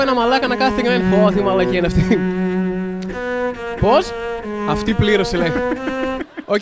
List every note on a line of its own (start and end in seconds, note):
0.00 0.21 B3
0.21 0.43 A#3
0.46 0.88 G#3
0.88 1.32 F#3
1.33 1.75 B2
1.75 3.09 F#3
3.12 3.55 B3
3.55 3.77 A#3
3.79 4.01 G#3
4.01 4.43 A#3
4.43 4.87 G#3
4.90 5.34 A#3
5.35 5.76 B3
5.76 6.21 C4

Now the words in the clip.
ένα μαλάκα να κάθεται και να είναι. Πω, τι μαλακία είναι αυτή. Πώς; Αυτή πλήρωσε, λέει. OK,